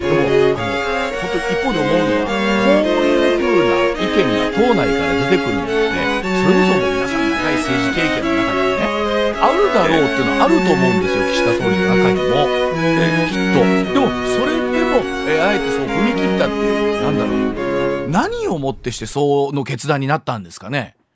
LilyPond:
<<
  \new Staff \with { instrumentName = "violin" } { \time 4/4 \tempo 4 = 106 cis''8 dis''8 f''4 fis''2 | f''4 dis''4 cis''4 dis''4 | f''2 fis''4 a''4 | gis''4. fis''4 e''4 dis''8~ |
dis''8 e''4 fis''4 a''4 gis''8~ | gis''8 fis''4 dis''4 gis''4 fis''8 | e''8 dis''4. e''8 fis''4. | f''8 dis''2~ dis''8 cis''4 | }
  \new Staff \with { instrumentName = "violin" } { \time 4/4 gis'4 cis''2 c''4 | cis''4 c''4 ais'4 gis'4~ | gis'2 a'8 b'8 cis''4~ | cis''8 e''4. dis''8 cis''4. |
c''8 cis''2. b'8~ | b'8 ais'4 b'2 ais'8~ | ais'8 fis'2. gis'8 | ais'4 gis'4. fis'8 f'4 | }
  \new Staff \with { instrumentName = "viola" } { \time 4/4 f'8 fis'8 gis'4 ais'4 dis'4 | ais4 f'2 dis'4 | cis'2. fis'4~ | fis'8 e'8 dis'8 cis'8 dis'8 e'8 fis'8 gis'8~ |
gis'4. cis'4 fis'4. | f'8 fis'2 e'8 dis'8 cis'8~ | cis'8 b2 cis'4.~ | cis'2 c'4 gis4 | }
  \new Staff \with { instrumentName = "cello" } { \time 4/4 cis4 cis'8 c'8 ais4 gis4 | g4 a4 ais4 c'4 | cis'2 a8 gis8 fis4 | cis'4 b8 ais8 c'8 cis'4 gis8~ |
gis8 cis'8 b8 a8 gis8 fis4 cis'8~ | cis'8 fis4 b4 e4 fis8~ | fis8 b,4 b4 ais4. | gis8 fis8 gis4 gis,4 cis4 | }
>>